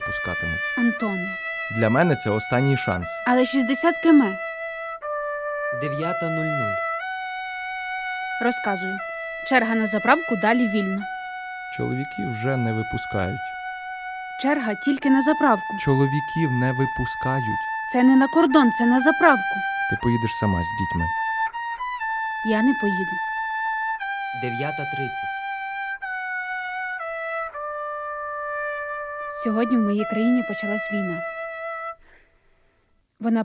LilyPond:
\new Staff \with { instrumentName = "trumpet" } { \time 4/4 \tempo 4 = 60 d''4 e''4 fis''4 e''4~ | e''4 d''4 e''4 fis''4~ | fis''4 e''2 fis''4~ | fis''2. a''4~ |
a''2 ais''8 a''8 g''4 | ais''4 a''8 ais''16 b''16 a''2 | g''2 fis''4 e''8 d''8~ | d''2 e''2 | }